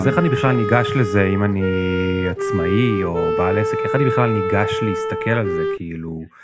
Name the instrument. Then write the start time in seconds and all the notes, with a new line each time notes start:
clarinet
0.00 G#4
1.58 A#4
2.35 G4
3.11 A4
5.41 G4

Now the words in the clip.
אז איך אני בכלל. ניגש לזה אם אני עצמאי או בעל עסק, איך אני בכלל ניגש להסתכל על זה, כאילו,